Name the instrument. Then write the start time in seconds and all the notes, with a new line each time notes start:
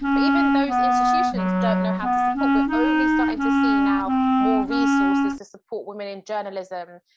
clarinet
0.00 C#4
0.67 B3
1.32 F#3
2.02 B3
2.35 C#4
2.67 D#4
3.35 C#4
4.04 C4
4.66 C#4